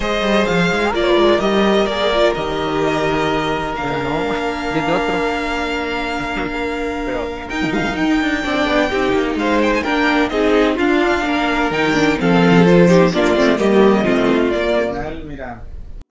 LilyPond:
<<
  \new Staff \with { instrumentName = "violin" } { \time 4/4 \tempo 4 = 128 dis''4 f''4 d''4 dis''4 | d''4 dis''2. | f''1~ | f''1 |
g''8 f''8 g''2. | f''8 g''16 gis''16 g''4 dis''4 f''4~ | f''4 g''4 f''4 c''4 | d''4 dis''2 d''4 | }
  \new Staff \with { instrumentName = "violin" } { \time 4/4 c''2 ais'2~ | ais'1~ | ais'1~ | ais'1~ |
ais'2 d''4 g'4 | c''4 ais'4 gis'4 f'4 | ais'2 a'4. g'8 | f'4 g'4 f'2 | }
  \new Staff \with { instrumentName = "viola" } { \time 4/4 gis'2 f'4 g'4 | gis'8 f'8 g'2. | d'1~ | d'1 |
dis'2 d'4 dis'4~ | dis'4 d'4 dis'4 d'4~ | d'4 dis'8 d'8 c'4 f'8 dis'8 | d'8 c'8 ais4 c'4 ais4 | }
  \new Staff \with { instrumentName = "cello" } { \time 4/4 gis8 g8 f8 gis8 ais8 gis8 g4 | ais4 dis2. | ais1~ | ais1 |
dis'4. d'8 c'8 b8 c'8 ais8 | gis4 ais4 c'4 d'4 | ais4 dis4 f2 | ais8 a8 g4 a4 ais4 | }
>>